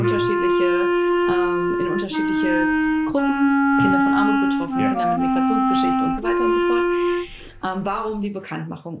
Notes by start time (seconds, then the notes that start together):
0.00 F4
2.10 D#4
3.12 C#4
4.68 C4
4.94 A#3
5.16 C4
6.22 F4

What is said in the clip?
unterschiedliche, ähm, in unterschiedliche Gruppen, Kinder von Armut betroffen, Ja. Kinder mit Migrationsgeschichte und so weiter und so fort. Ähm, warum die Bekanntmachung?